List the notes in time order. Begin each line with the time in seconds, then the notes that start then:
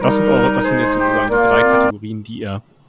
0.00 G3 D#4 A#4
0.63 G#3 G#4 C5
0.99 G4
1.27 A#3 F4 D5
1.61 C4